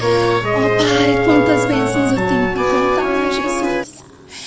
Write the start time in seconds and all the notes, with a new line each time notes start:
0.00 A#3 F4 A#4 C#5
0.22 C#5
0.41 G#3 G#4 D#5
0.63 C5
0.85 C#4 C#5 F5
1.26 B3
1.70 A3 C#4 F#5
1.92 G#3
2.15 F#3 F#4 A5
2.55 B3 D5 G#5
2.99 C#4 C#5
3.41 C#3 F4
3.64 B4